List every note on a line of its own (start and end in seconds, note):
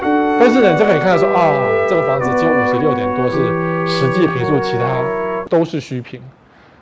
0.00 0.57 D4
0.00 1.09 F#4
0.00 0.57 A4
0.00 1.11 F#5
0.57 1.10 B3
0.57 1.12 D5
1.10 1.63 G3
1.10 2.20 G4
1.10 4.38 B4
1.10 2.19 E5
1.63 2.18 A3
2.19 3.30 B3
2.19 3.29 F#4
2.19 2.74 D5
2.77 5.47 C#5
3.30 4.39 E3
3.30 4.38 G4
4.38 5.47 F#3
4.38 4.91 F#4
4.38 5.47 A#4
4.91 5.46 E4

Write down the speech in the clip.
但是呢，这可以看到说啊、这个房子只有五十六点多是实际平数，其他都是虚平。